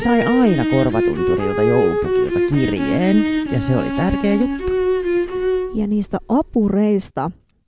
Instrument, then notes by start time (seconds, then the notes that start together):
viola
0.00 A#4
0.45 D#4
0.91 F4
1.16 F#4
1.39 G#4
2.04 F#4
2.29 F4
2.53 D#4
2.76 C#4
2.99 D#4
3.45 C#4
4.59 F#4
5.04 F4
5.29 F#4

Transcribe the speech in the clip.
sai aina korvatunturilta joulupukilta kirjeen, ja se oli tärkeä juttu. Ja niistä apureista,